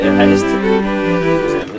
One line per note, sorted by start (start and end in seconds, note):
0.00 0.42 G2
0.00 0.40 B3
0.00 0.39 D4
0.00 0.62 G4
0.39 1.03 G3
0.39 0.81 C4
0.39 0.60 E4
0.61 0.82 F#4
0.61 0.82 A4
0.82 1.21 D4
0.82 1.63 G4
0.82 1.63 B4
1.03 1.20 F3
1.20 1.40 E3
1.20 1.41 E4
1.42 1.63 D3
1.42 1.63 F4